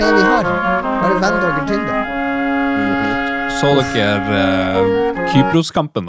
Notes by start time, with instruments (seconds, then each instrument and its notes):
0.00 bassoon D#3, clarinet D#4, oboe F#4, flute A#4
0.21 flute C5
0.40 bassoon F3, clarinet G#3, oboe F4, flute C#5
0.61 bassoon F#3, clarinet A#3
0.81 bassoon G#3, clarinet C4, oboe D#4, flute C5
0.99 bassoon F#3, clarinet D#4
1.21 bassoon F3, clarinet G#3, oboe F4, flute C#5
1.41 bassoon C#3, clarinet C#4
1.66 bassoon G#3, oboe G#4, flute D#5
1.85 clarinet C4
2.03 bassoon C#3, clarinet C#4, flute F5
4.30 bassoon C#4
4.71 bassoon A#3, oboe A#4
4.91 flute F#5
5.14 bassoon F3, oboe G#4, flute G#5
5.31 bassoon F#3, oboe A#4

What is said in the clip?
det vi har. Bare venn dere til det. Så dere uh, Kypros-kampen